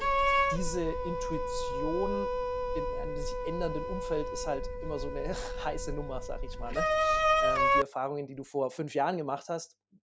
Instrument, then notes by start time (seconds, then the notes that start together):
viola
0.00 C#5
0.55 B4
6.75 D#5
7.56 C#5